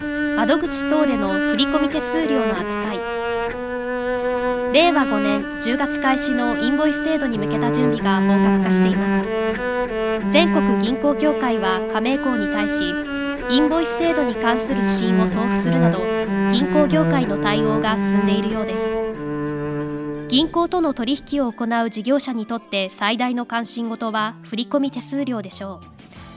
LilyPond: \new Staff \with { instrumentName = "cello" } { \time 4/4 \tempo 4 = 94 d'4 cis'4 d'8 cis'8 b8 a8 | gis8 ais4 b2 cis'8~ | cis'8 d'2. d8~ | d8 g4 fis8 g8 a8 b8 a8 |
g4 a2 d'4~ | d'8 cis'8 b8 ais8 b8 a8 g8 fis8 | g8 e8 a8 g8 fis8 e8 d4 | g4 a4 d2 | }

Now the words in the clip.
窓口等での振込手数料の扱い。令和5年10月開始のインボイス制度に向けた準備が本格化しています。全国銀行協会は加盟校に対しインボイス制度に関する指針を送付するなど銀行業界の対応が進んでいるようです。銀行との取引を行う事業者にとって最大の関心事は振込手数料でしょう。